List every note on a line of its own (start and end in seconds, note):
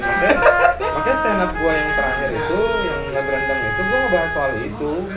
0.00 0.34 G4
0.34 0.73 F4
0.80 1.53 D#4
1.53 2.31 G#4
2.34 3.12 A#4
3.13 4.67 G#4